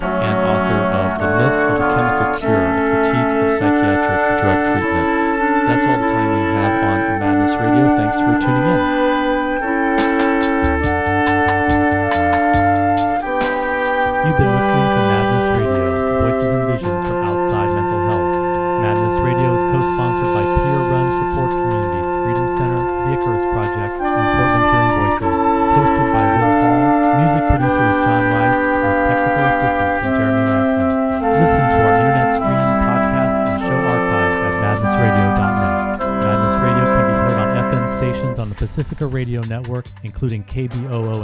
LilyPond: <<
  \new Staff \with { instrumentName = "flute" } { \time 4/4 \tempo 4 = 50 fis'4 cis''4 e''4 fis''4 | a''4. g''8 fis''4 g''4~ | g''4 fis''4 f''4 g''4~ | g''4 e''4 a''2~ |
a''1 | g''8 a''16 ais''16 a''8. g''16 f''4 g''4 | f''4 e''4 f''4 e''4 | d''2 c''2 | }
  \new Staff \with { instrumentName = "oboe" } { \time 4/4 cis'4 fis'8 f'8 a'2~ | a'2. b'4 | a'2. g'4 | b'4 c''2.~ |
c''1 | d''4 a'2 g'4~ | g'2 a'4 e'4 | a'4 g'8 f'8 e'2 | }
  \new Staff \with { instrumentName = "clarinet" } { \time 4/4 a4. b8 cis'4 d'4 | e'8 d'8 e'4 d'2 | e'4 d'2. | g'2 f'2~ |
f'1~ | f'4 e'4 d'2~ | d'4 c'2.~ | c'4 b4 g2 | }
  \new Staff \with { instrumentName = "bassoon" } { \time 4/4 fis4 d4 a4 d'4 | cis'2 d'4 b4 | cis'4 d'2 b4 | g4 c'4 f2~ |
f2. f'4 | d'4 cis'4 d'4 b4~ | b4 c'4 a4 g4 | f4 g4 c2 | }
>>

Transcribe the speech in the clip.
and author of The Myth of the Chemical Cure, a critique of psychiatric drug treatment. That's all the time we have on Madness Radio. Thanks for tuning in. You've been listening to Madness Radio, voices and visions from outside mental health. Madness Radio is co sponsored by peer run support communities Freedom Center, the Icarus Project, and Portland Hearing Voices. Hosted by Will Hall, music producer is John Rice, with technical assistance from Jeremy Lantzman. Listen to our internet stream, podcasts, and show archives at madnessradio.net. Madness Radio can be heard on FM stations on the Pacifica Radio Network, including KBOO